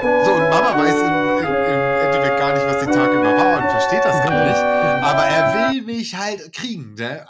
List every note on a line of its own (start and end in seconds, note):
0.00 0.37 B3
0.00 0.38 D4
0.00 0.71 B4
0.00 0.72 G#5
0.37 0.73 C#4
0.37 0.71 E4
0.71 1.44 D4
0.71 1.43 F#4
0.71 1.10 A4
0.71 1.42 F#5
1.10 1.45 B4
1.42 2.86 G#4
1.42 2.87 C#5
1.42 2.85 F5
1.48 2.85 C#4
2.85 3.56 D4
2.85 5.02 F#4
2.85 3.58 B4
2.85 3.22 F#5
3.22 3.58 G#5
3.59 4.31 C#4
3.59 4.29 C#5
3.59 4.29 A5
4.29 5.01 B3
4.29 5.01 D5
4.29 5.72 G5
5.01 5.72 C#4
5.01 5.72 E4
5.01 5.72 E5